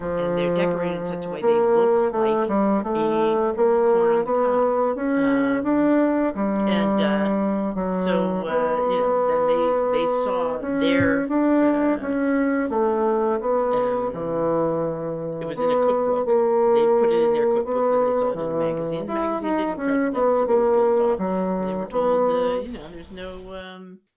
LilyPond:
\new Staff \with { instrumentName = "bassoon" } { \time 4/4 \tempo 4 = 85 f2 ais4 a8 g8 | a4 ais4 b4 cis'4 | d'4 g2 fis4 | b2. cis'4 |
d'4 cis'4 a4 b4 | e2 b4 ais4~ | ais4 b4 e4 e'8 dis'8 | cis'8 b8 ais4 fis4 b4 | }